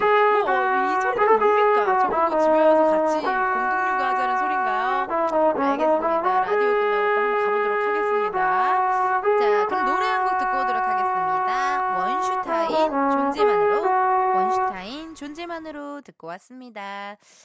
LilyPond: \new Staff \with { instrumentName = "trombone" } { \time 4/4 \tempo 4 = 130 gis'4 fis'4. gis'16 a'16 gis'4 | fis'8 e'8 dis'2 fis'4~ | fis'2. e'8 dis'8 | cis'8 dis'8 e'8 fis'8 gis'2~ |
gis'2 fis'2 | gis'4 fis'2.~ | fis'2. e'8 dis'8 | cis'4 gis'4 fis'2 | }